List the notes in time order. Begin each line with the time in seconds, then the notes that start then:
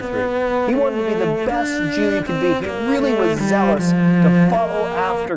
0.00 B3
0.73 A3
1.49 D4
2.25 C4
2.65 A#3
2.99 A3
3.39 G3
3.78 F3
4.55 A#3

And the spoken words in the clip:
3. He wanted to be the best Jew you could be. He really was zealous to follow after